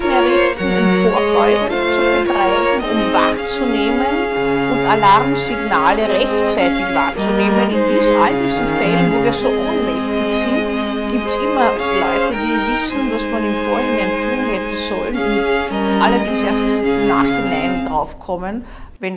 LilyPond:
<<
  \new Staff \with { instrumentName = "violin" } { \time 4/4 \tempo 4 = 107 cis''4 fis''4 dis''4 f''4 | cis''4 dis''4 f''2~ | f''2~ f''8. dis''4 f''16~ | f''8. dis''4 c''4 f''4~ f''16~ |
f''8. dis''2.~ dis''16~ | dis''4 f''4 g''4 gis''4~ | gis''2. f''4 | dis''2 f''2 | }
  \new Staff \with { instrumentName = "violin" } { \time 4/4 ais'8 c''8 cis''2 c''4 | ais'4 gis'2.~ | gis'1~ | gis'8. ais'4 gis'2~ gis'16~ |
gis'1 | c''4 cis''8 c''8 ais'4 c''4~ | c''2. gis'4 | ais'4 gis'2. | }
  \new Staff \with { instrumentName = "viola" } { \time 4/4 f'4 ais'4 gis'4 f'4~ | f'4 dis'4 cis'2~ | cis'2~ cis'8. gis4 cis'16~ | cis'8. ais4 dis'4 cis'4~ cis'16~ |
cis'8. c'2.~ c'16 | gis'2 dis'2~ | dis'2. cis'4~ | cis'4 c'4 cis'4 c'4 | }
  \new Staff \with { instrumentName = "cello" } { \time 4/4 ais4 fis4 gis4 a4 | ais4 c'4 cis'4.~ cis'16 cis16~ | cis4.~ cis16 cis'4 c'4 cis'16~ | cis'8. g4 gis4 cis8 dis8 f16~ |
f16 cis8 gis2.~ gis16~ | gis4 cis'4 dis'4 gis4~ | gis2. cis'4 | g4 gis4 cis2 | }
>>